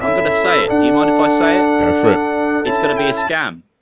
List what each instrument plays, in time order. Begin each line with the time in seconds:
0.00 tuba C#4, trombone E4, horn A4, trumpet E5
0.66 trombone D4, tuba D4, trumpet F#5
2.63 tuba C#4, trombone E4, trumpet A5
2.96 trumpet G5
3.16 trumpet A5